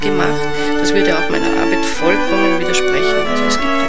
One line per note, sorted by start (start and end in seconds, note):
0.00 0.64 D3
0.00 1.29 D4
0.00 1.95 A4
0.00 0.98 F#5
0.65 1.30 D4
0.98 1.30 G5
1.29 1.93 C#4
1.29 1.94 E4
1.29 1.95 A5
1.93 2.90 B3
1.93 2.27 D4
1.93 2.27 B4
1.93 2.61 G5
2.27 2.59 E4
2.27 2.60 C#5
2.60 3.26 F#4
2.60 3.57 D5
2.60 3.25 F#5
2.94 3.25 A3
3.25 3.57 G#3
3.25 3.59 B3
3.25 3.88 E5
3.57 3.88 A#3
3.57 3.88 C#4
3.57 3.88 C#5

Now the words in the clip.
gemacht. Das würde auch meiner Arbeit vollkommen widersprechen. Also es gibt da